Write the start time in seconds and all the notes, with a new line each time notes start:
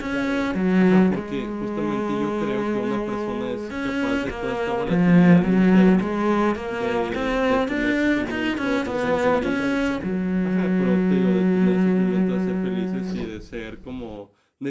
0.00 C#4
0.54 F#3
1.15 G#3
3.70 C#4
4.29 A#3
4.89 F3
5.42 F#3
6.00 G#3
6.55 A#3
7.14 C4
7.68 D4
8.30 D#4
8.57 C#4
8.85 B3
9.43 C#4
10.03 F#3